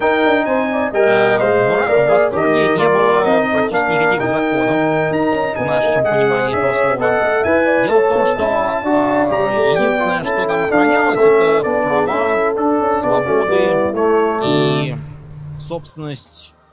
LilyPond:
<<
  \new Staff \with { instrumentName = "trumpet" } { \time 4/4 \tempo 4 = 129 g''4 gis''4 g''4 f''4~ | f''4 dis''4 d''4 dis''4 | f''4 g''2 ais''4 | gis''4 fis''4 e''4 fis''4 |
gis''4 a''2. | ais''4 g''4 a''8 g''8 f''4 | e''4 d''4 e''4 a'4 | d''2 cis''4 d''4 | }
  \new Staff \with { instrumentName = "horn" } { \time 4/4 ais'4 c''8 d''8 dis''2 | d''4 ais'2~ ais'8 a'8 | ais'1 | dis''4. c''8 cis''4 dis''4 |
e''8 d''8 cis''4 e''4 d''4~ | d''2 a'2~ | a'4. gis'8 a'2 | gis'8 fis'8 e'2 fis'4 | }
  \new Staff \with { instrumentName = "trombone" } { \time 4/4 dis'2 ais'4 c''4 | ais'8 gis'8 g'4 f'4 dis'4 | d'4 dis'2.~ | dis'4 gis'2 a'4 |
b'4 a'4 e'4 fis'4 | g'4. f'8 e'4 d'4 | cis'4 d'4 e'4 d'4~ | d'8 cis'8 b4 a2 | }
  \new Staff \with { instrumentName = "tuba" } { \time 4/4 dis'8 d'8 c'4 g4 gis4 | ais4 dis4 ais4 c'4 | ais4 dis'4 dis4 dis'8 cis'8 | b8 ais8 gis4 cis'4 b8 a8 |
e'4 a8 b8 cis'4 d'4 | g8 a8 b4 cis'4 d'4 | a4 b4 cis'4 d'8 cis'8 | b8 a8 g4 a4 d4 | }
>>